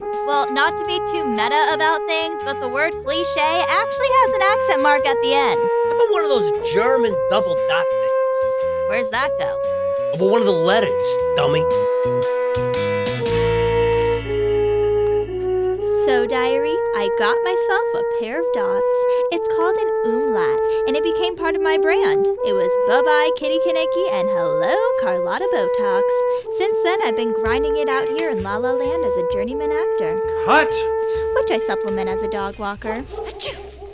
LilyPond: \new Staff \with { instrumentName = "horn" } { \time 4/4 \tempo 4 = 59 gis'2. cis''4 | c''4 ais'4 gis'8 ais'8 c''4~ | c''4 cis''4 b'2~ | b'4 ais'4 gis'4 fis'8 gis'8 |
ais'2 b'4 a'4~ | a'4 g'4 b'4 c''4~ | c''4 b'4 a'2 | b'4 a'2. | }